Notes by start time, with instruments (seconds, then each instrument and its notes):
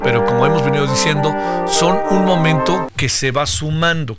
0.00 bassoon G3, trombone A#3, flute D4 G4
0.85 trombone C4, flute A4
1.14 trombone D4, flute G4 A#4
1.43 bassoon F3
1.72 bassoon D#3, trombone D#4
2.03 bassoon D3
2.28 bassoon C3, flute C5
2.57 flute A4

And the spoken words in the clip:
Pero como hemos venido diciendo, son un momento que se va sumando.